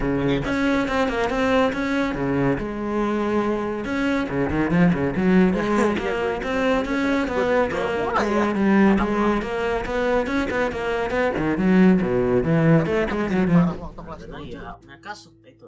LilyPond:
\new Staff \with { instrumentName = "cello" } { \time 4/4 \tempo 4 = 140 cis4 cis'4 c'8 ais8 c'4 | cis'4 cis4 gis2~ | gis4 cis'4 cis8 dis8 f8 cis8 | fis4 gis4 ais4 c'4 |
cis'4 b4 ais4 gis4 | g4 gis4 ais4 b4 | cis'8 b8 ais4 b8 dis8 fis4 | b,4 e4 a8 gis8 fis8 f8 | }